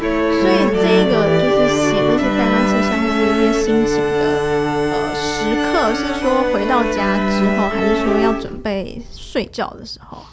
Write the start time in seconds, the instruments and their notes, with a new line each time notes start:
0.00 cello A3, viola A3, violin E4 C#5
0.40 cello G3
0.70 cello F#3, violin A4 D5
1.10 cello E3, violin G4
1.46 cello D3, viola D4
1.82 violin F#4
2.17 cello G3, violin B4 E5
2.90 cello A3, viola C#4, violin A4
3.66 cello D3, viola D4, violin F#5
5.50 cello D4
5.86 cello C#4
6.20 cello B3, violin B4
6.59 cello A3
6.96 cello G3, violin E5
7.70 cello A3, viola C#4, violin A4
8.05 violin G4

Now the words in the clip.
所以这一个就是写这些代办事项或者这些心情的呃时刻，是说回到家之后，还是说要准备睡觉的时候？